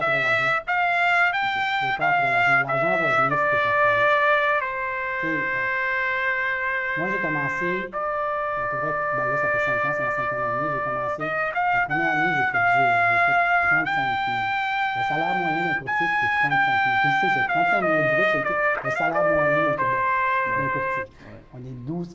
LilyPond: \new Staff \with { instrumentName = "trumpet" } { \time 4/4 \tempo 4 = 91 e''4 f''4 g''4 f''4 | e''4 d''2 c''4~ | c''1 | d''1~ |
d''4 dis''8 f''8 fis''4 f''4~ | f''4 g''2. | gis''4 g''4. f''8 dis''4 | d''8 dis''16 f''16 d''4 c''2 | }